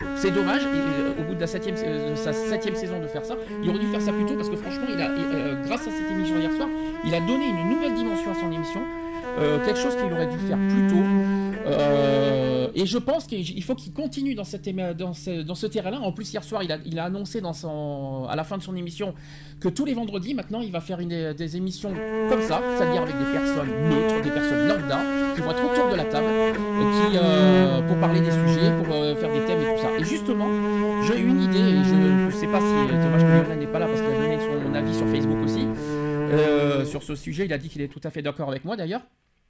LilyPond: \new Staff \with { instrumentName = "cello" } { \time 4/4 \tempo 4 = 52 cis'4 a2 gis4 | cis'4 dis'4 e'2 | b4 g4 a4 d4~ | d1~ |
d2. a8 b8 | cis'8 a8 d'8 cis'8 b8 a8 gis8 fis8 | e4 a4 gis4 fis4 | gis8 e8 a4 a,4 d4 | }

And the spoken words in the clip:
C'est dommage. Euh, au bout de, la septième, euh, de sa septième saison de faire ça, il aurait dû faire ça plus tôt parce que franchement, il a, grâce à cette émission hier soir, il a donné une nouvelle dimension à son émission, quelque chose qu'il aurait dû faire plus tôt. Euh, et je pense qu'il faut qu'il continue dans, cette, dans ce, terrain-là. En plus, hier soir, il a, il a annoncé dans son, à la fin de son émission que tous les vendredis, maintenant, il va faire des émissions comme ça, c'est-à-dire avec des personnes neutres, des personnes lambda, qui vont être autour de la table, euh, qui euh, pour parler des sujets, pour faire des thèmes et tout ça. Et justement, j'ai une idée, et je ne sais pas si c'est dommage que Lionel n'est pas là parce qu'il a donné son avis sur Facebook aussi sur ce sujet. Il a dit qu'il est tout à fait d'accord avec moi d'ailleurs